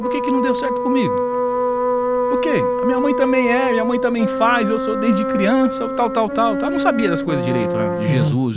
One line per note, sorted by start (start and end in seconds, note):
0.00 4.14 B3
4.17 6.24 C4
6.25 7.25 C#4
7.25 8.29 F3